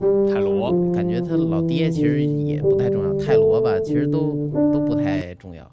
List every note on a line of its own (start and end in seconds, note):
0.00 0.66 G3
0.67 1.30 F3
1.30 1.95 E3
1.95 2.60 D3
2.62 3.26 G3
3.26 3.87 A3
3.87 4.52 D3
4.54 5.19 D4